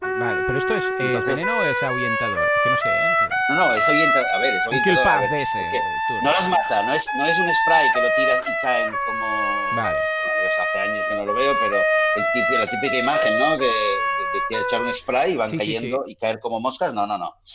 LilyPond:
\new Staff \with { instrumentName = "trumpet" } { \time 4/4 \tempo 4 = 128 fis'2. b'4 | cis''4 d''4 e''4 fis''4 | e''4 fis''4 gis''4 a''4~ | a''2. gis''4 |
a''4 dis''4 e''8 dis''8 cis''4~ | cis''4 dis''2. | cis''4 dis''4 e''4 fis''8 e''8 | dis''4 cis''2 b'4 | }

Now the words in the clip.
Vale, pero esto es, veneno o es ahuyentador? Es que no sé, ¿eh? No, no, es ahuyentador a ver, es orientador. de ese, eh, no las mata, no es, no es un spray que lo tiras y caen como... Vale. Bueno, yo hace años que no lo veo, pero el la típica imagen, ¿no? Que de, echar un spray y van cayendo y caer como moscas, no, no, no.